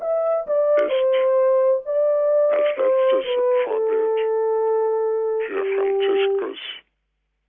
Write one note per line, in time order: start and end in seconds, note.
0.00 0.46 E5
0.47 0.89 D5
0.89 1.81 C5
1.85 2.77 D5
2.77 3.23 C5
3.24 3.67 B4
3.67 5.51 A4
5.53 6.45 G4